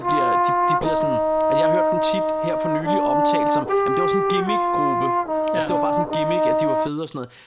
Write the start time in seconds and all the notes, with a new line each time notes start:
0.00 F4
0.83 D#4
2.83 D4
3.69 G4
4.46 F4
5.26 D#4
5.66 D4
6.10 D#4